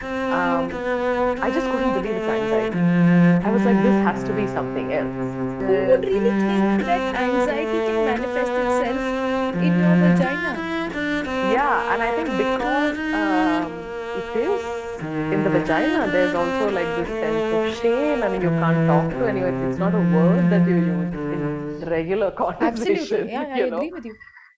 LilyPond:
\new Staff \with { instrumentName = "cello" } { \time 4/4 \tempo 4 = 88 c'4 b4 c'4 a4 | f4 g4 c2~ | c4 g4 c'8 b8 a4 | b4 c'4 f4 f'8 e'8 |
d'8 c'8 ais4 c'8 d'8 dis'4 | ais2 dis4 dis'8 d'8 | c'8 ais8 a4 ais4 e4 | c4 f2 d4 | }